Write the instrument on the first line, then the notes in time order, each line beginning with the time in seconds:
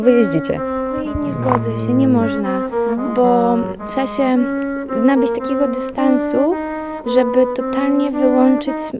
bassoon
0.01 C#4
0.55 C4
1.04 G#3
2.19 C#4
2.43 C4
2.70 A#3
2.96 G#3
3.21 F#3
3.78 G#3
4.32 C#4
4.87 C4
5.14 A#3
5.38 C4
5.96 D4
6.49 D#4
7.03 B3
7.57 C4
8.11 D4
8.65 D#4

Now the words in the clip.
wy jeździcie? Ojej, nie zgodzę się, nie można, hmm? bo trzeba się nabyć takiego dystansu, żeby totalnie wyłączyć